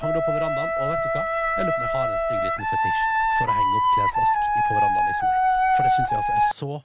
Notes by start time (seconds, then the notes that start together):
0.00 E5
2.58 A5
3.45 B5
4.13 A5
4.34 G#5
5.20 F#5
6.08 G#5